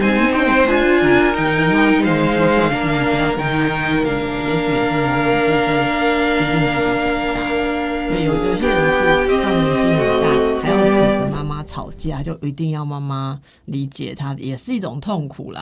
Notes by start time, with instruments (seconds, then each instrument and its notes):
0.00 cello C4, viola D#4, violin C5 G#5
0.33 violin G5
0.67 cello D4, viola F4, violin G#5
1.01 violin A#4
1.33 cello D#4, viola D#4, violin G5
2.03 cello G#3, violin C5 F5
2.69 cello A#3, viola D4, violin A#4
3.37 cello D#3, viola D#4, violin G5
4.04 cello A#3, viola D4, violin F5
8.26 violin G#4
8.60 cello B3, violin G4 G5
9.26 cello C4, viola C4, violin D#5
9.94 viola A3, violin F#4
10.62 cello G3, viola B3, violin G4 D5